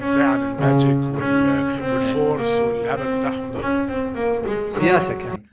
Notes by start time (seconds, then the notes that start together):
0.00 C#4
0.58 C#3
1.19 C#4
1.79 C4
2.37 A#3
2.95 C4
3.61 C#4
3.88 C4
4.14 A#3
4.46 G#3
4.78 F#3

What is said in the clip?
إزاي عن ال magic وال وال force والهبل بتاعهم ده؟ سياسة كان,